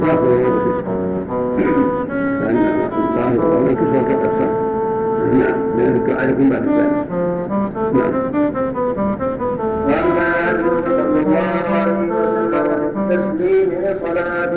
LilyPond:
\new Staff \with { instrumentName = "bassoon" } { \time 4/4 \tempo 4 = 144 e4 b4 fis,4 b,4 | b4 cis'4 dis'4 e'4 | e4 a2.~ | a1 |
d'4 f4 g8 a8 b8 c'8 | d'8 c'8 b8 g8 c'8 b8 a4 | e'4 a8 b8 c'4 fis4 | g4 a4 d4 g4 | }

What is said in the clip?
ما هو شيء. كان الظاهر والله تصل قطع الصف نعم لأن الدعاء يكون بعد ذلك. نعم. واما النبي صلى الله عليه وسلم بالتسليم لصلاة